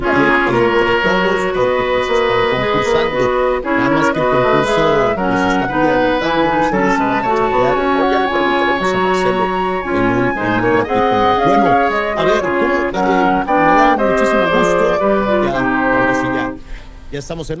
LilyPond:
<<
  \new Staff \with { instrumentName = "flute" } { \time 4/4 \tempo 4 = 116 cis''2. dis''4~ | dis''2. cis''4 | dis''4 e''4 fis''2 | gis''4 a''2 gis''8 fis''8 |
gis''4 ais''2 gis''4~ | gis''4 fis''4 f''4 dis''4 | cis''4 fis''4 g''4 dis''4 | d''2 c''2 | }
  \new Staff \with { instrumentName = "oboe" } { \time 4/4 gis'4 ais'2 b'4~ | b'2. gis'8 ais'8 | b'2 ais'4 b'4~ | b'4 a'8 b'8 cis''2~ |
cis''1 | c''8 cis''8 dis''4. cis''4 c''8 | gis'4 ais'4 d''4 c''4~ | c''4 b'4 g'2 | }
  \new Staff \with { instrumentName = "clarinet" } { \time 4/4 f'2 fis'2~ | fis'4 gis'4 fis'4 e'4 | fis'4 gis'4 cis'4 dis'4 | e'8 dis'8 cis'4 fis'2 |
f'4 fis'2 f'4 | dis'4 gis'2~ gis'8 fis'8 | f'4 cis'4 d'4 g'4 | gis'4 g'8 f'8 dis'2 | }
  \new Staff \with { instrumentName = "bassoon" } { \time 4/4 cis'4 ais4 fis4 b4 | ais4 gis8 ais8 b4 cis'4 | b8 a8 gis4 fis4 b4 | e4 fis8 gis8 a8 b8 cis'4 |
cis4 fis2 cis'4 | gis8 ais8 c'4 cis'4 gis4 | cis4 fis4 b4 c'4 | f4 g4 c2 | }
>>